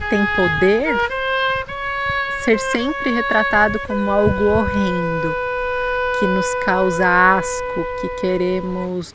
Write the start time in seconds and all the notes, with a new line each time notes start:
0.00 G#4
0.85 A#4
1.09 C5
1.67 C#5
2.52 C5
2.77 C#5
3.88 B4